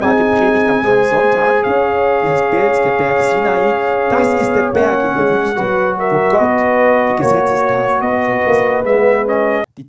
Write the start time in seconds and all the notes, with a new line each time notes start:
0.00 C4 D#4 G#4 G#5
0.82 G#3 G#4 C5
1.63 C#4 C#5 F5
4.10 B3
4.72 A#3 C#4 F#5
5.16 G#3
5.55 F#3 F#4 B4
5.98 A#4 E5
6.38 B3 B4 D#5
7.18 A#3 C#5
8.01 B3 B4 D#5
8.46 A#3
8.83 G#3 B3 E5
9.25 C#4 D#5